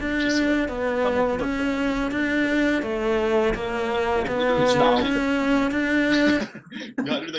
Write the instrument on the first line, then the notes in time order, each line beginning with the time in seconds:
cello
0.00 D4
0.68 B3
1.39 C#4
2.11 D4
2.82 A3
3.54 A#3
4.27 B3
5.00 C#4
5.71 D4